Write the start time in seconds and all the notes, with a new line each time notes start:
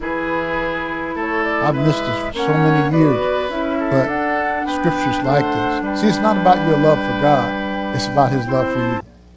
0.00 E3 E4 G#4 B4
1.15 A3 A4 C#5
1.43 D5
1.72 G#3 B4 E5
2.33 A#3 C#4 C#5 F#5
2.90 B3 F#4 B4 D5
3.49 C#4 E4 E5
3.79 A4
4.06 D4 F#5
4.65 B3 B4 G5
5.23 A3 C5 F#5
5.81 G3 B4 G5
8.44 C4 E4 C5
8.73 A5